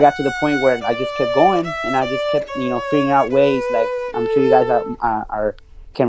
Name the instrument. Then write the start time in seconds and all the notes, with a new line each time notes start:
violin
0.00 F#5
0.81 D5
1.64 E5
2.01 D5
2.47 C#5
3.30 B4
4.12 A4